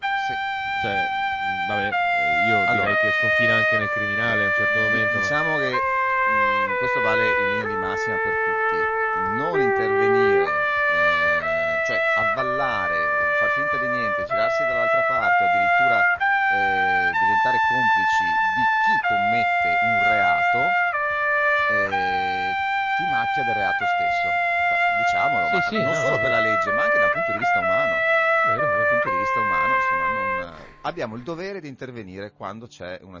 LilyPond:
\new Staff \with { instrumentName = "trumpet" } { \time 4/4 \tempo 4 = 63 g''2 f''4 dis''4 | d''2 c''4 b'4 | a'2 g'4 d''4 | e''4 d''2 e''4 |
f''4 g''4 a''2 | f''2 d''4 g''4~ | g''4 f''2 e''4 | d''8 e''16 f''16 e''4 d''8 c''4. | }